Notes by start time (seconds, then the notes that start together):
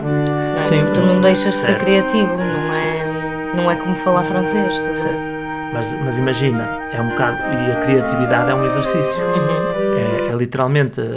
0.00 D3 D4 F#4 D5
0.61 G3 B4
1.22 G5
1.77 C4 D#4 C5
2.36 D4 F4 A#4 G#5
2.97 D#4 G5
4.13 D#3
6.18 D#4
6.51 F5
6.78 G5
7.07 D4 F4
7.39 C4 D#4 D#5
7.66 A#3 D4
7.98 A3 C4 F5
8.26 B3 D4 D5
8.54 C4 D#4 D#5
8.84 G4 C5
9.15 F3 G#4 D5
9.72 G3 G4 B4
10.06 F4